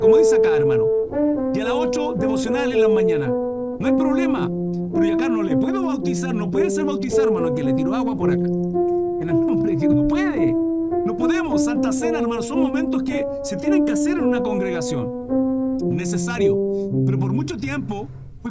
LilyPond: \new Staff \with { instrumentName = "tuba" } { \time 4/4 \tempo 4 = 110 a2 d'8 c'8 b4 | c'8 b8 a4 b4 c'4 | f4 e'4 c'4 f4 | g4 a8 b8 c'4 f4 |
f'4 e'4 d'4 e'4 | f'8 e'8 d'8 c'8 ais4 c'4 | cis'4 d'4 b2 | c'4 f4 g4 c4 | }